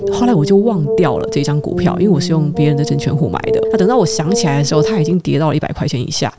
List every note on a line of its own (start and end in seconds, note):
0.00 0.84 G3
0.84 1.70 A3
1.70 2.54 F3
2.54 3.39 A#3
3.44 4.26 A3
4.26 4.69 A#3
4.71 5.14 A3